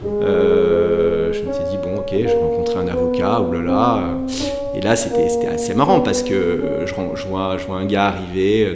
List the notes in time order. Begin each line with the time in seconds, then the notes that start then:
0.03 G#3
1.45 C#4
2.24 A#3
2.91 B3
3.65 C4
4.39 C#4
5.10 A#3
5.87 B3
6.59 C#4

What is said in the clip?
je me suis dit, bon, ok, je vais rencontrer un avocat, oulala. Et là, c'était, assez marrant parce que je, je, vois, je vois un gars arriver,